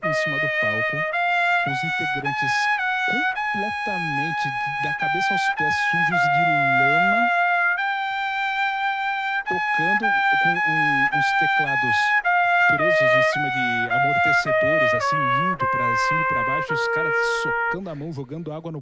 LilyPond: \new Staff \with { instrumentName = "trumpet" } { \time 4/4 \tempo 4 = 108 dis''2 f''4 fis''4 | gis''4 fis''4 gis''2~ | gis''4 g''4 gis''4 f''4~ | f''2 g''2~ |
g''4 gis''4 g''4 gis''4 | g''4 gis''4 f''4 dis''4 | fis''4 f''4 dis''4 cis''4 | c''2 ais'2 | }